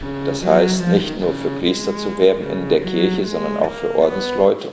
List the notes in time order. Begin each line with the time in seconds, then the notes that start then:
0.02 C#3
0.42 F#3
0.80 F3
1.01 D#3
1.24 C#3
1.63 G#3
2.41 C#3
2.83 F#3
3.23 G#3
3.65 A#3
4.02 B3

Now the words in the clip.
Das heißt, nicht nur für Priester zu werben in der Kirche, sondern auch für Ordensleute